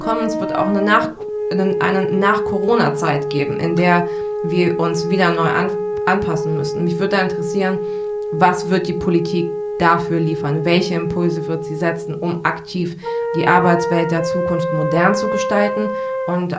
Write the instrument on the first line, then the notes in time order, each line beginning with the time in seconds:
horn
0.00 D#4
1.16 G#4
13.02 A#4
14.15 C5